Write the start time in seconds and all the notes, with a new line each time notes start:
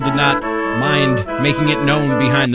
0.00 A2 C#4 E4 A4
0.21 D4 B4
0.40 A3 E4 A4 C#5
0.65 G#3
0.80 F#3 F#4 D5
1.25 G#3 E4 B4 E5
1.45 D#5
1.56 E5
1.65 A3 C#5
1.88 A4
2.05 B3 D4 D5
2.28 G#4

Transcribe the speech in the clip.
did not mind making it known behind